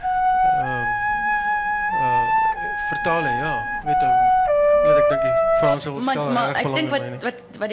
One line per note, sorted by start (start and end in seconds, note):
0.00 0.62 F#5
0.62 1.89 G#5
1.89 2.53 A5
2.54 3.82 G#5
3.83 4.47 F#5
4.47 5.10 D5
5.10 5.74 E5